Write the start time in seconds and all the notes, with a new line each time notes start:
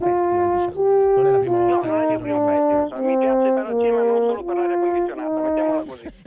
0.00 F4
0.75 G4
1.46 F4
1.82 D#4
2.19 D4
2.93 C4
3.65 A#3
4.38 F4
5.12 D#4